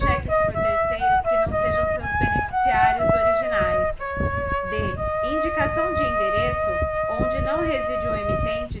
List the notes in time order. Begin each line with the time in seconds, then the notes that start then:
0.00 C#5
0.27 D#5
0.53 E5
0.98 F#5
1.24 E5
1.50 D#5
2.00 G#5
2.50 F#5
2.98 E5
3.42 D#5
3.99 C#5
4.96 D#5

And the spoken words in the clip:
cheques por terceiros que não sejam seus beneficiários originais. D. Indicação de endereço onde não reside o emitente